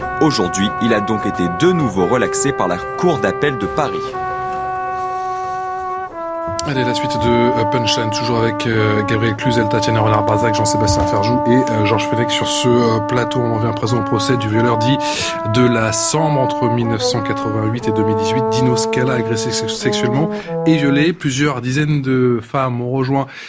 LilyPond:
\new Staff \with { instrumentName = "trombone" } { \time 4/4 \tempo 4 = 91 fis'2. g'4~ | g'2~ g'16 fis'4.~ fis'16~ | fis'4~ fis'16 e'4 d'4.~ d'16~ | d'4~ d'16 cis'4 d'4.~ d'16~ |
d'1~ | d'4 cis'4 d'4 e'4~ | e'8 d'4 cis'16 b16 cis'4 a4~ | a2 gis4 e4 | }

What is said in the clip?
Aujourd'hui, il a donc été de nouveau relaxé par la Cour d'appel de Paris. Allez, la suite de euh, Punchline, toujours avec euh, Gabriel Cluzel, Tatiana Renard-Barzac, Jean-Sébastien Ferjou et euh, Georges Fenech sur ce plateau. On en vient à présent au procès du violeur dit de la Sambre entre 1988 et 2018. Dino Scala agressé sexuellement et violé. Plusieurs dizaines de femmes ont rejoint